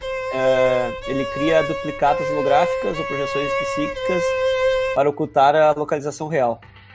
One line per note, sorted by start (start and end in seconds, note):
0.01 1.01 C5
1.01 2.03 C#5
2.05 2.93 C5
2.93 3.95 C#5
3.95 4.96 C5